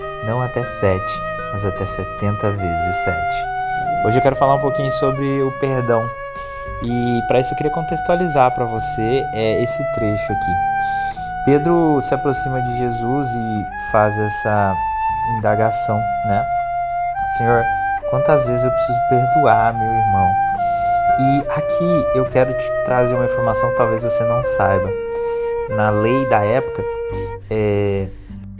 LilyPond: \new Staff \with { instrumentName = "flute" } { \time 4/4 \tempo 4 = 70 dis''2. f''4 | fis''8 f''8 dis''4 cis''2 | fis''2. e''4 | g''4 fis''2. |
gis''4 a''4 f''2 | g''4 d''8 e''8 f''4 g''4 | f''4 d''4 dis''4 c''4 | d''8 c''8 ais'4 c''4 ais'4 | }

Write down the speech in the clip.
não até sete, mas até setenta vezes sete. Hoje eu quero falar um pouquinho sobre o perdão. E para isso eu queria contextualizar para você é, esse trecho aqui. Pedro se aproxima de Jesus e faz essa indagação, né? Senhor, quantas vezes eu preciso perdoar meu irmão? E aqui eu quero te trazer uma informação que talvez você não saiba. Na lei da época, é,